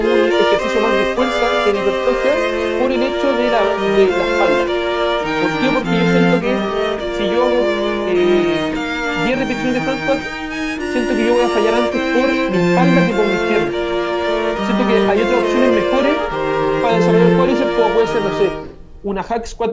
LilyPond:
<<
  \new Staff \with { instrumentName = "violin" } { \time 4/4 \tempo 4 = 103 c''8 d''8 dis''4 f''4 dis''4~ | dis''4 d''4. dis''8 f''4 | d''4 g''4 f''4 dis''4 | d''2 dis''4 f''4 |
g''2 gis''8 ais''4.~ | ais''8 g''4 a''8 g''8 f''4 d''8~ | d''4 dis''4 f''8 dis''8 d''4 | c''2 d''4 dis''4 | }
  \new Staff \with { instrumentName = "violin" } { \time 4/4 gis'8 ais'8 c''4 d''4 c''4~ | c''4 ais'2 c''4 | ais'2 a'4 ais'4~ | ais'1~ |
ais'2.~ ais'8 d''8~ | d''8 c''2. ais'8~ | ais'2 c''4. ais'8~ | ais'4 a'4 ais'2 | }
  \new Staff \with { instrumentName = "viola" } { \time 4/4 f'4 g'4 gis'4 g'4 | f'2 g'4 f'4~ | f'4 dis'8 d'8 c'4 g'4 | f'2 dis'4. d'8 |
dis'2~ dis'8 f'4.~ | f'8 e'4 f'8 e'8 f'4.~ | f'4 g'4 f'4. g'16 gis'16 | g'4 f'2 g'4 | }
  \new Staff \with { instrumentName = "cello" } { \time 4/4 f'4 c'4 b4 c'8 ais8 | a4 ais4 a8 g8 a4 | ais4 dis4 f4 g8 a8 | ais4 gis4 g8 dis8 ais4 |
dis4. dis'4 d'4 ais8~ | ais8 c'4 f4 a4 ais8~ | ais8 a8 g4 a4 ais4 | dis4 f4 ais4 dis4 | }
>>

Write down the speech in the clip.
un ejercicio más de fuerza que de hipertrofia por el hecho de la, de la espalda. ¿Por qué? Porque yo siento que si yo hago eh, 10 repeticiones de front squat, siento que yo voy a fallar antes por mi espalda que por mis piernas. Siento que Sí. hay otras opciones mejores para desarrollar el cuádriceps, como puede ser, no sé, una hack squat